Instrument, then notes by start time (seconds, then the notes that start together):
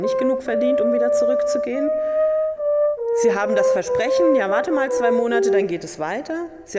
horn
0.00 C5
0.45 D5
1.72 D#5
2.56 D5
2.97 A#4
3.40 C5
3.85 B4
4.03 C5
4.45 D5
4.69 C5
4.86 B4
5.30 G4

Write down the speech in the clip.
nicht genug verdient, um wieder zurückzugehen. Sie haben das Versprechen, ja, warte mal zwei Monate, dann geht es weiter. Sie